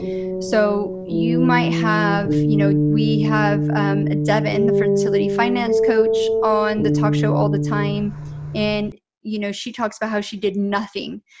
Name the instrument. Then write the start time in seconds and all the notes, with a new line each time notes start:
tuba
0.00 F#3
1.07 E3
2.25 D3
4.51 G3
5.63 A3
6.79 D3